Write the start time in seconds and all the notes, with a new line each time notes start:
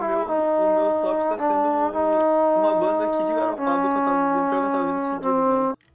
0.00 E4
0.27 D#4
1.38 D4
1.93 D#4
3.57 C#4
5.21 C4